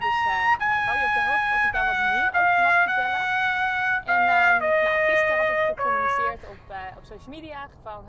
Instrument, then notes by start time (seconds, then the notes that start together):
trumpet
0.00 A#5
0.59 G#5
1.73 F#5
2.33 F5
2.87 F#5
4.07 F5
4.60 D#5
5.77 C#5